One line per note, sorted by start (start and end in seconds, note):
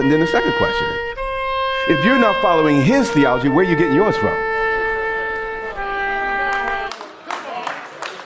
0.00 1.15 A#4
1.16 2.87 C5
2.87 3.45 A#4
3.45 5.75 A4
5.75 6.90 G4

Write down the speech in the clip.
And then the second question is if you're not following his theology, where are you getting yours from?